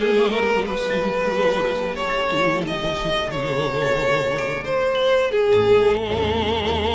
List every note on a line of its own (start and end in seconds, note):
0.00 0.31 G#4
0.31 0.64 A#4
0.66 1.95 B4
1.95 2.62 C#5
2.67 3.30 D#5
3.30 4.64 C#5
4.64 5.31 C5
5.31 5.97 G#4